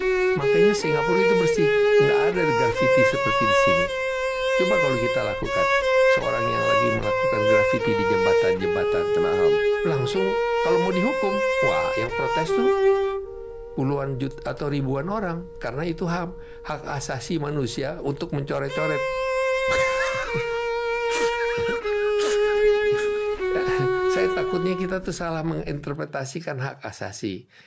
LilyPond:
\new Staff \with { instrumentName = "violin" } { \time 4/4 \tempo 4 = 77 fis'8 gis'8 ais'4 gis'4 ais'8 c''8 | cis''4 c''2 cis''8 c''8 | cis''4 c''4 ais'4 gis'4~ | gis'4 ais'4 c''4. ais'8 |
g'4 ais'2.~ | ais'1 | c''2 ais'2 | gis'2 fis'2 | }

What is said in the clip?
Makanya Singapura itu bersih, nggak ada grafiti seperti di sini. Coba kalau kita lakukan seorang yang lagi melakukan grafiti di jembatan-jembatan, kena ham. Langsung kalau mau dihukum, wah yang protes tuh puluhan juta atau ribuan orang karena itu ham hak asasi manusia untuk mencoret-coret. Saya takutnya kita tuh salah menginterpretasikan hak asasi,